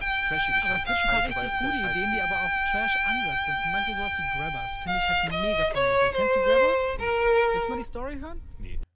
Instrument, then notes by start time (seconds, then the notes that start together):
violin
0.00 G5
0.85 F5
1.30 G5
4.86 F5
5.30 D#5
5.74 C#5
6.12 C5
6.99 A#4